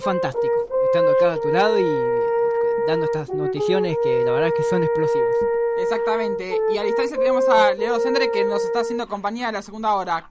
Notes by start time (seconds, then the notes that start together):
0.00 C5
0.34 A#4
0.70 C5
1.32 A#4
3.28 F#4
3.56 G#4
3.88 A#4
6.49 A4
6.79 A#4
7.14 C5
7.78 A#4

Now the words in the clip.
fantástico, estando acá a tu lado y eh, dando estas noticiones que la verdad es que son explosivas. Exactamente. Y a distancia tenemos a Leo Sendre que nos está haciendo compañía en la segunda hora.